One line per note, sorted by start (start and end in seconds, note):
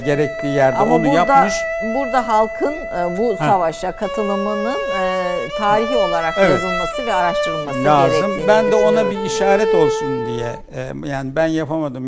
0.00 4.02 E5
4.02 5.49 C#5
5.49 6.20 D5
6.20 6.93 E5
6.93 7.66 D5
7.68 8.40 C#5
8.40 9.13 B4
9.13 10.60 A4